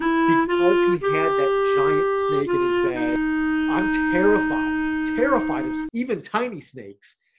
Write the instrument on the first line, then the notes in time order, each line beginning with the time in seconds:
clarinet
0.00 E4
0.47 F4
1.01 G4
2.45 F4
2.93 D#4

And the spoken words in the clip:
because he had that giant snake in his bag. I'm terrified, terrified of even tiny snakes,